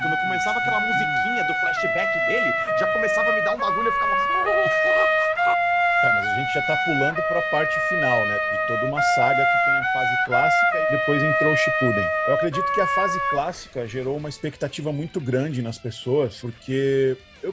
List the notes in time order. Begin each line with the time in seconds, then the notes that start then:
0.00 F#5
1.76 E5
2.66 D#5
3.58 C#5
4.45 D#5
5.36 F5
6.22 F#5
7.14 D#5
8.96 F5
9.81 F#5
10.31 F5
10.71 D#5
12.52 C#5